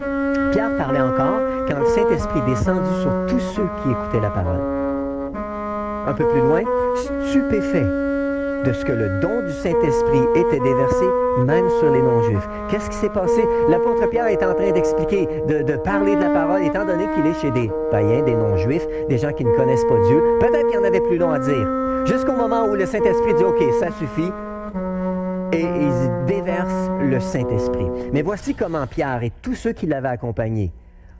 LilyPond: \new Staff \with { instrumentName = "bassoon" } { \time 4/4 \tempo 4 = 68 cis'4 c'4 ais8 gis8 fis4 | gis4 cis4 gis4 ais8 b8 | cis'2. ais4 | b4 ais4 gis4 ais4 |
dis2 d'4 dis'4 | dis2 ais2 | c'2 ais4 gis4 | fis4 f4 fis4 b,4 | }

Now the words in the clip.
Pierre parlait encore quand le Saint-Esprit descendu sur tous ceux qui écoutaient la parole. Un peu plus loin, stupéfait de ce que le don du Saint-Esprit était déversé même sur les non-juifs. Qu'est-ce qui s'est passé? L'apôtre Pierre est en train d'expliquer, de, parler de la parole, étant donné qu'il est chez des païens, des non-juifs, des gens qui ne connaissent pas Dieu. Peut-être qu'il y en avait plus long à dire. Jusqu'au moment où le Saint-Esprit dit, OK, ça suffit. et ils déversent le Saint-Esprit. Mais voici comment Pierre et tous ceux qui l'avaient accompagné